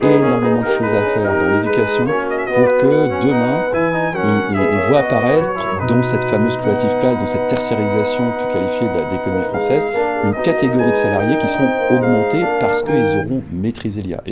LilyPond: <<
  \new Staff \with { instrumentName = "trumpet" } { \time 4/4 \tempo 4 = 145 gis'4. ais'8 b'4 ais'4 | b'4 cis''8 dis''16 e''16 dis''8 b'8 fis''4~ | fis''4 gis''4 fis''4 e''4 | dis''4 cis''4 b'2 |
fis''1~ | fis''2. f''4~ | f''4 dis''4 gis''4 g''4~ | g''4 f''2 g''4 | }
  \new Staff \with { instrumentName = "horn" } { \time 4/4 dis'4 gis'8 g'8 gis'4 g'4 | gis'4 fis'2. | b'2 ais'4 b'8 cis''8 | dis''8 b'4 ais'8 fis'2 |
b'1~ | b'1 | ais'8 gis'8 fis'4 b'4 ais'4 | c''2 ais'2 | }
  \new Staff \with { instrumentName = "trombone" } { \time 4/4 b8 cis'8 dis'2.~ | dis'4 cis'4 b4. cis'8 | dis'4 e'8 dis'8 cis'4 gis'4 | fis'4. e'8 dis'2~ |
dis'1~ | dis'1 | d'4 dis'2.~ | dis'2 d'4 ais4 | }
  \new Staff \with { instrumentName = "tuba" } { \time 4/4 gis8 ais8 b8 ais8 b8 cis'8 dis'4 | gis4 ais4 b2~ | b4 e4 fis4 gis8 ais8 | b4 fis4 b,2 |
b1~ | b2~ b8 ais8 gis4 | ais4 b8 ais8 gis4 dis'8 d'8 | c'8 ais8 gis4 ais4 dis4 | }
>>